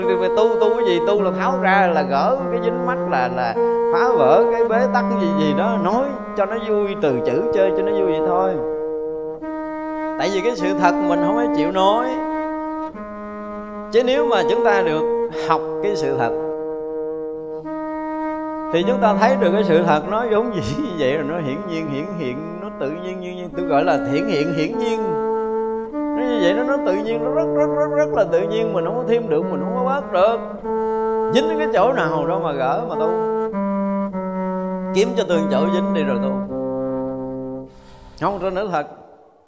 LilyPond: \new Staff \with { instrumentName = "bassoon" } { \time 4/4 \tempo 4 = 51 ais4 fis4 f4 ais4 | g4 gis4 dis2 | dis'4 d'4 dis'4 gis4 | ais4 dis2 dis'4 |
g4 gis2. | cis'4 a4 d'4 d4 | e4 fis8 gis8 a4 e4 | a8 g8 fis4 g4 c4 | }